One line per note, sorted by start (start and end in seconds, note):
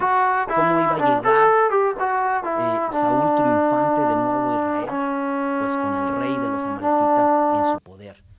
0.00 0.48 F#4
0.49 0.98 E4
0.98 1.22 D4
1.24 1.70 A4
1.70 1.94 G4
1.99 2.43 F#4
2.43 2.92 E4
2.92 4.87 D4
4.88 6.81 C#4
6.81 7.78 D4